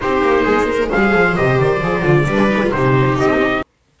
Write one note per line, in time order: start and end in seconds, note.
0.00 0.21 C4
0.00 0.92 D#4
0.00 0.44 G4
0.00 0.90 C5
0.21 0.44 A#3
0.44 0.90 G#3
0.44 0.67 G#4
0.68 0.89 A#4
0.89 1.13 G3
0.89 1.36 G#4
0.89 2.26 C5
0.89 1.36 F5
1.13 1.36 F3
1.36 1.59 C3
1.36 1.81 G4
1.36 1.58 D#5
1.59 1.81 D#3
1.59 2.71 D5
1.81 2.02 F3
1.81 2.02 G#4
2.02 2.25 D3
2.02 2.24 F4
2.27 2.72 G3
2.27 2.49 D4
2.27 2.72 B4
2.49 2.61 D#4
2.62 2.73 F4
2.71 3.18 C3
2.71 3.63 D#4
2.71 3.63 G4
2.71 3.16 C5
3.19 3.63 C4
3.19 3.63 D#5